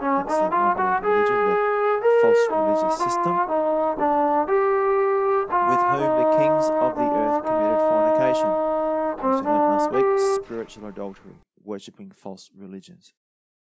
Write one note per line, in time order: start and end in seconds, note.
0.00 0.25 C#4
0.28 0.51 D#4
0.51 0.76 F4
0.77 1.02 F#4
1.03 2.02 G#4
2.02 2.49 A#4
2.49 2.99 D#4
2.99 3.47 F4
3.47 3.97 D#4
3.99 4.47 D4
4.47 5.46 G4
5.51 5.98 F4
5.98 6.95 D#4
6.95 7.43 D4
7.43 9.17 D#4
9.21 9.43 C4
9.43 9.92 D4
9.92 10.42 G4